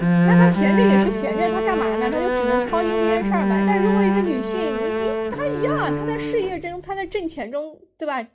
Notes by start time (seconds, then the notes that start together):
0.00 F3
0.54 G3
1.06 A3
2.12 B3
2.70 A3
3.20 G3
4.25 A3
5.34 D3